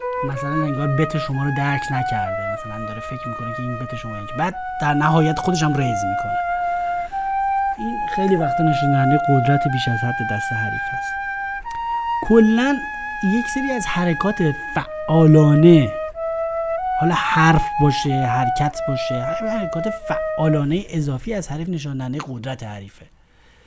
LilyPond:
\new Staff \with { instrumentName = "flute" } { \time 4/4 \tempo 4 = 93 b'8 cis''8 dis''4 gis''4 fis''8 e''8 | dis''2. fis''4~ | fis''4 f''2 g''4 | gis''4 f''2 g''4~ |
g''2 ais''4 gis''4~ | gis''2. dis''4~ | dis''4 e''4 fis''8 gis''16 a''16 gis''4 | fis''4 e''2 dis''4 | }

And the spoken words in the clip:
مثلا انگار bet شما رو درک نکرده مثلا داره فکر می‌کنه که این bet شما یعنی بعد در نهایت خودش هم raise می‌کنه. این خیلی وقتا نشون قدرت بیش از حد دست حریف هست. کلا یک سری از حرکات فعالانه حالا حرف باشه حرکت باشه حرکات فعالانه اضافی از حریف نشان قدرت حریفه.